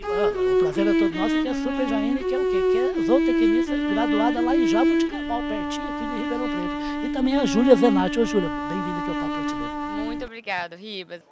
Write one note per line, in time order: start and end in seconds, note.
0.03 0.34 G#4
0.34 0.71 F#4
0.75 1.12 E4
1.13 1.45 D#4
1.45 2.19 C#4
2.20 2.93 F#4
2.93 3.66 E4
3.66 4.36 D4
4.36 5.09 E4
5.11 7.30 D4
7.30 8.04 C#4
8.04 10.23 D4